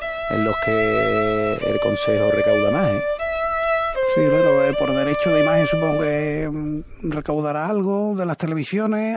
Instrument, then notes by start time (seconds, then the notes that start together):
violin
0.00 E5
1.60 D5
3.18 E5
3.94 C5
4.72 D5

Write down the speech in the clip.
en los que el Consejo recauda más, ¿eh? Sí, claro, eh, por derecho de imagen supongo que mm, recaudará algo de las televisiones,